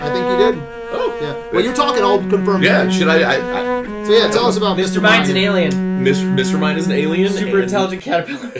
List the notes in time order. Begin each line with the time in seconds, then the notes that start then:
0.00 B3
0.53 A#3
1.65 B3
2.19 F#3
3.29 B3
3.85 G#3
4.41 F#3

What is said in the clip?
I think he did. Oh, Yeah. Well, you're talking all confirmed. Yeah. Should I? I, I So yeah, tell us about Mr. Mr. Mind's an alien. Mr. Mr. Mind is an alien, Super and- intelligent caterpillar.